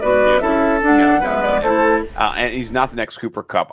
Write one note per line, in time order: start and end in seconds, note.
0.00 0.41 B3
0.00 0.39 F#4
0.00 0.41 B4
0.00 0.39 D5
0.39 0.81 C#4
0.39 0.80 E4
0.39 1.20 A4
0.39 0.79 E5
0.81 1.21 D4
0.81 1.22 D4
0.81 1.24 F#5
1.20 1.62 G#3
1.20 1.62 B3
1.20 1.60 B4
1.20 1.42 E5
1.42 1.62 D5
1.62 2.03 A3
1.62 2.05 E4
1.62 2.03 A4
1.62 2.02 C5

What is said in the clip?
No, no, no, no, never. Uh, and he's not the next Cooper Kupp.